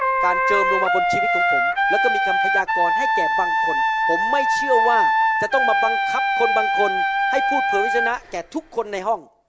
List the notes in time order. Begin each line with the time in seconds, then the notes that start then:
0.00 C5
0.85 F5
1.75 G5
2.67 A5
5.50 G5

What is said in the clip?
การเจิมลงมาบนชีวิตของผม แล้วก็มีคำพยากรณ์ให้แก่บางคนผมไม่เชื่อว่าจะต้องมาบังคับคนบางคนให้พูดเผยพระวจนะแก่ทุกคนในห้อง